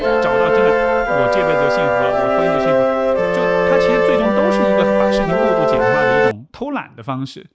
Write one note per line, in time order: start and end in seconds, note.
0.00 1.05 A3
0.00 1.05 A4
0.00 1.05 C5
0.00 2.11 F5
1.05 2.10 B3
1.05 3.16 G4
1.05 2.62 D5
2.11 3.18 C4
2.11 3.14 E5
2.62 4.20 C5
3.14 4.22 F3
3.14 4.21 A4
3.14 5.24 D5
4.21 5.27 G3
4.21 5.79 G4
4.21 5.27 B4
5.26 6.31 A3
5.26 6.31 C5
5.26 5.78 E5
5.78 6.31 A4
5.78 6.31 F#5